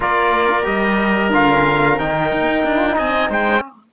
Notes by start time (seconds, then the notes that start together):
0.00 A#3 F4 A#4 D5
0.63 G3 G4 D#5
1.33 D3 F4 F5
1.98 D#3 D#4 G5
2.32 D#4
2.63 D4
2.96 C4 D#5 G#5
3.29 G#3 C5 G5